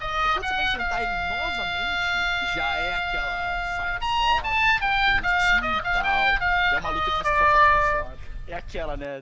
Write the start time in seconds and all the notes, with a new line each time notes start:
0.00 D#5
0.42 F#5
0.78 F5
4.00 A#5
4.43 A5
4.80 G5
5.23 F5
5.61 D#5
5.84 F5
6.03 G5
6.40 F5
6.83 D#5
7.24 D5